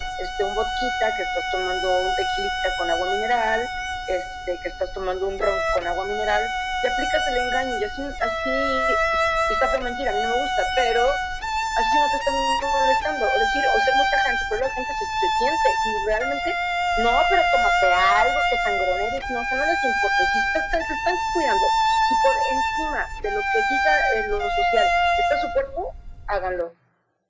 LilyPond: \new Staff \with { instrumentName = "violin" } { \time 4/4 \tempo 4 = 75 fis''1~ | fis''2~ fis''8. e''8 fis''8.~ | fis''2~ fis''16 e''4.~ e''16~ | e''16 fis''2 a''4 ais''8 a''16~ |
a''16 g''2 a''4.~ a''16~ | a''16 f''2.~ f''8. | g''2 a''2~ | a''4 g''4. f''4. | }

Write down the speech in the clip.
este un vodquita, que estás tomando un tequilita con agua mineral, este, que estás tomando un ron con agua mineral, y aplicas el engaño y así, así, y está feo mentir, a mí no me gusta, pero así no te están molestando, o decir, o ser muy tajante, pero la gente se, se siente y realmente, no, pero tómate algo, que sangroneres, no, que no les importa, si se están cuidando, y por encima de lo que diga eh, lo social está su cuerpo, háganlo.